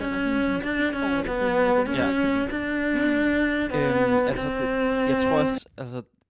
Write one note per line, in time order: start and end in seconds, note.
0.00 0.62 C#4
0.63 0.93 D4
0.93 1.24 C#4
1.27 1.86 B3
1.86 2.48 C#4
2.50 3.70 D4
3.70 4.32 B3
4.36 5.58 C4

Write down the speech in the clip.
der, der er sådan en mystik over det på en eller anden måde, så jeg helt Ja. godt kan lide. øhm, altså det, jeg tror også, altså